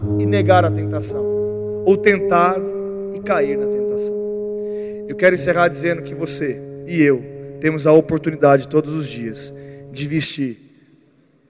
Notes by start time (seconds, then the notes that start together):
0.00 G#2
1.08 G#3
2.15 G3
3.21 G#3
5.35 C#3